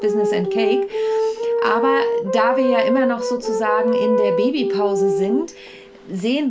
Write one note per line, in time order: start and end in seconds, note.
0.00 0.43 G#4
0.43 0.88 G4
0.90 1.35 A4
1.35 2.25 A#4
2.25 3.16 C5
3.16 3.39 B4
3.43 3.64 A4
3.64 4.55 B4
4.56 5.47 G4